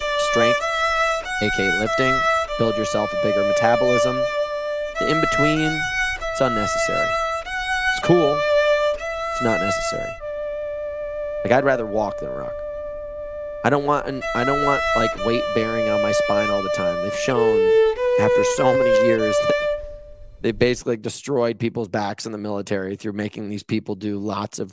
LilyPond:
\new Staff \with { instrumentName = "violin" } { \time 4/4 \tempo 4 = 97 d''4 e''4 fis''4 e''4 | d''1 | e''4 fis''4 e''2 | fis''4 d''4. e''4.~ |
e''8 d''2.~ d''8~ | d''2. e''4~ | e''8 d''2.~ d''8 | a'4 b'4 c''4 d''4 | }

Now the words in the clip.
strength, aka lifting, build yourself a bigger metabolism. The in between, it's unnecessary. It's cool. It's not necessary. Like I'd rather walk than rock. I don't want an, I don't want like weight bearing on my spine all the time. They've shown after so many years that they basically destroyed people's backs in the military through making these people do lots of